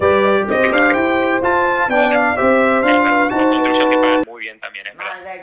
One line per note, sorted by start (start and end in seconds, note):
0.00 0.46 G3
0.00 1.42 G4
0.00 0.44 B4
0.00 0.47 D5
0.49 0.71 C4
0.49 1.90 C5
0.49 0.72 D#5
0.71 0.94 D4
0.71 0.93 F5
0.93 1.41 E4
0.93 1.40 G5
1.41 1.88 F4
1.41 1.89 F4
1.41 1.90 A5
1.88 2.35 B3
1.88 2.36 D4
1.88 2.35 D5
1.88 2.13 G5
2.13 2.36 F5
2.35 2.82 C4
2.35 2.83 G4
2.35 3.06 C5
2.35 2.82 E5
2.82 3.29 D4
2.82 3.29 F4
2.82 3.29 F5
3.08 3.31 B4
3.29 4.24 D#4
3.29 4.23 F#4
3.29 3.57 C5
3.29 4.24 A5
3.57 4.24 B4